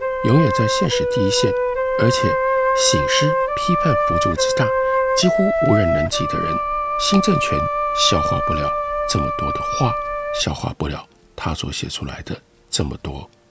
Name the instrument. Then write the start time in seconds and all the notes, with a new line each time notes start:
flute
0.00 C5
0.89 B4
1.75 C5
3.47 D5
4.36 C5
5.21 E5
6.11 D5